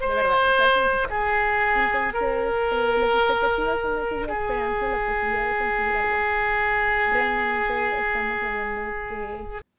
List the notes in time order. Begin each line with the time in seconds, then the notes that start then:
0.00 C5
1.10 G#4
2.13 A#4
4.28 G#4